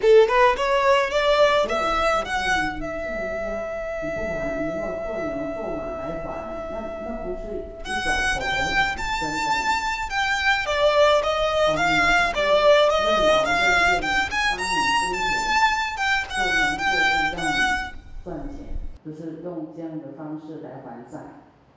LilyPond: \new Staff \with { instrumentName = "violin" } { \time 4/4 \tempo 4 = 107 a'8 b'8 cis''4 d''4 e''4 | fis''4 e''2.~ | e''1~ | e''2 fis''4 g''4 |
a''2 g''4 d''4 | dis''4 f''4 d''4 dis''4 | f''4 g''8 gis''8 ais''4 a''4~ | a''8 g''8 fis''4 g''4 fis''4 | }